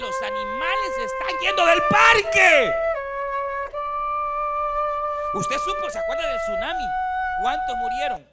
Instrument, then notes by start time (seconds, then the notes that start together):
flute
0.00 C5
1.44 D5
2.23 E5
2.94 C#5
3.72 D5
5.92 E5
6.68 F#5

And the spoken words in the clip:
Los animales están yendo del parque. Usted supo, ¿se acuerda del tsunami? ¿Cuántos murieron?